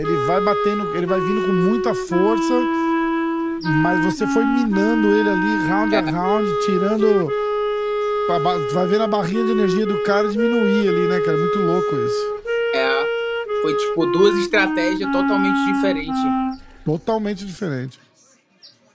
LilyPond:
\new Staff \with { instrumentName = "clarinet" } { \time 4/4 \tempo 4 = 116 gis'2 fis'2 | e'2. dis'4 | cis'4 dis'2. | gis'4. g'8 gis'2~ |
gis'2 fis'4 gis'4 | ais'4 gis'2. | ais'2 gis'4 f'4 | dis'4 cis'2 c'4 | }